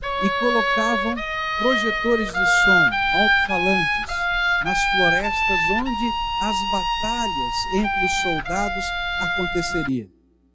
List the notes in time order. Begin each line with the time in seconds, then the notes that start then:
0.02 C#5
1.15 D#5
2.33 F5
2.91 G5
3.48 G#5
4.08 F5
4.65 G5
5.23 A5
5.85 A#5
7.83 G5
8.44 F5